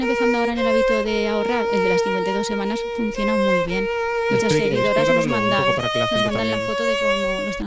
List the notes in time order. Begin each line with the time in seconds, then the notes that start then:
0.00 A#4
0.56 C5
1.05 A#4
3.15 C5
3.68 A#4
4.73 C5
5.28 C#5
5.79 D#5
6.29 C#5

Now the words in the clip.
empezando ahora en el hábito de ahorrar, el de las 52 semanas funciona muy bien. Muchas Explique- seguidoras nos mandan, la nos mandan la foto de cómo lo están